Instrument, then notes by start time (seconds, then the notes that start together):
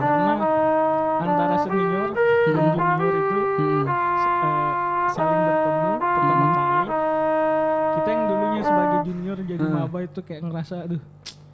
trombone
0.00 D4
0.39 D#4
1.25 D4
1.69 G4
2.15 A#4
2.55 D#4
2.78 F4
2.99 G4
3.86 F4
5.17 D#4
6.00 F4
6.87 D#4
8.63 D4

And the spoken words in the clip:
karena antara senior dan Mm-mm. junior itu s- eh, saling bertemu pertama Mm-mm. kali. Kita yang dulunya sebagai junior jadi Mm. maba itu kayak ngerasa aduh